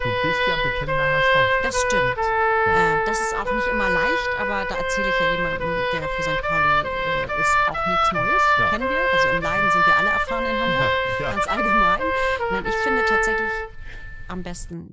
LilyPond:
\new Staff \with { instrumentName = "oboe" } { \time 4/4 \tempo 4 = 140 b'2 c''2 | b'4 a'2. | b'2. c''4~ | c''4 b'4 c''4 d''4 |
c''4 d''4 e''4 d''4~ | d''8 c''4. d''2 | c''2~ c''8 d''16 e''16 d''4 | c''4 ais'8 a'2~ a'8 | }